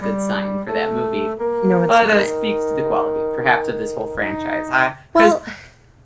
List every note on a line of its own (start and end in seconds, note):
0.00 0.66 G3
0.66 1.36 A3
1.38 2.08 A#3
2.11 4.20 D#3
4.20 4.91 D#4